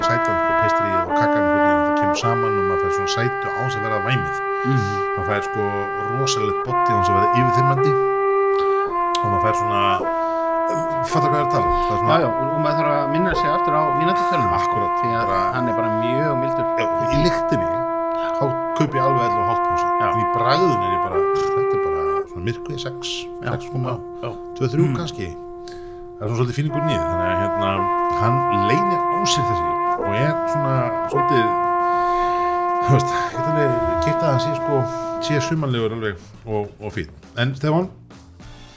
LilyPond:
\new Staff \with { instrumentName = "trombone" } { \time 4/4 \tempo 4 = 54 e'4 d'4 g'2~ | g'2 f'4 g'4 | f'4 e'4 f'4 e'4 | f'2 e'2~ |
e'4 f'2 g'4 | f'1 | e'4 f'2 e'4 | f'2 e'2 | }